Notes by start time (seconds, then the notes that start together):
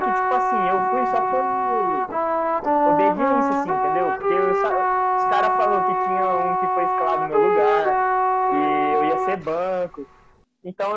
0.00 F#4
2.11 E4
2.64 D4
3.16 C#4
3.67 F#4
4.20 G4
4.70 F#4
7.32 G#4
7.84 F#4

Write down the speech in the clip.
que, tipo assim, eu fui só por obediência, assim, entendeu? Porque eu os caras falaram que tinha um que foi escalado no meu lugar, que eu ia ser banco. Então